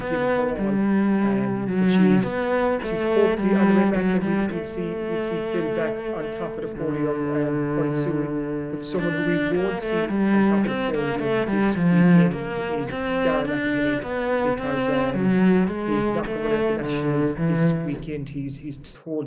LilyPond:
\new Staff \with { instrumentName = "cello" } { \time 4/4 \tempo 4 = 107 b4 g2 fis4 | b4 a4 g4 fis8 g8 | a1 | d1 |
d'4 ais8 a8 g4 c'8 ais8 | a8 g8 f4 ais4 c'4 | d'4 b4 c'4 fis4 | gis4 a4 d4 e4 | }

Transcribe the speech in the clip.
give it her all. Um, but she's she's hopefully on the way back, and we'll we'll see we'll see Phil back on top of the podium um, quite soon. But someone who we won't see on top of the podium this weekend is Darragh McElhinney because um, he's not going to run at the nationals this weekend. He's he's told